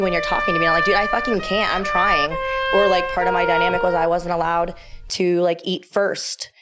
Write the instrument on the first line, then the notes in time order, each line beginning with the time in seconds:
oboe
0.00 D5
1.38 D#5
1.82 D5
2.30 C5
3.19 A#4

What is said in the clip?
when you're talking to me. And I'm like, dude, I fucking can't. I'm trying. Or like part of my dynamic was I wasn't allowed to like eat first.